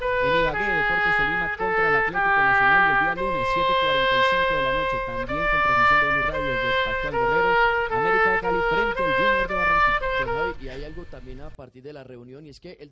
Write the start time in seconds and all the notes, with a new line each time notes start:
0.00 B4
0.52 G#4
1.58 A4
2.13 G4
3.16 C5
5.28 D5
6.32 C5
7.12 A#4
7.89 A4
8.43 A#4
8.95 C5
9.48 D5
10.00 C5
10.25 A#4